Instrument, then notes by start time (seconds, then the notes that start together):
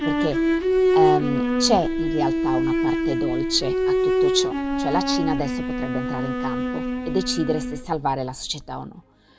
viola
0.00 D4
0.32 E4
0.61 F#4
1.19 B3
1.82 E4
3.61 F#4
4.51 C#4
5.43 B3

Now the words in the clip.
Perché ehm, c'è in realtà una parte dolce a tutto ciò, cioè la Cina adesso potrebbe entrare in campo e decidere se salvare la società o no.